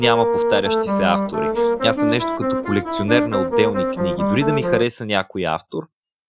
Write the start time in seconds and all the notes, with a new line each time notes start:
0.00 A#3
0.63 A3
0.85 G3
1.32 A3
1.54 A#3
1.79 C4
1.95 D4
2.18 E4
2.40 C4
2.64 F4
2.84 E4
3.07 D4
3.31 C4
3.50 A#3
3.73 C4
3.95 F3
4.17 G3
4.39 A3
4.61 F3